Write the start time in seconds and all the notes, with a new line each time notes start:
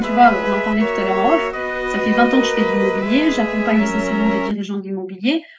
0.00 G#3 G#4 B4 E5
0.78 A#3 F#4 C#5
1.52 B3 B4 D#5
2.30 A#3
3.01 G#3 G#4 E5
3.77 F#3 C#4 A#4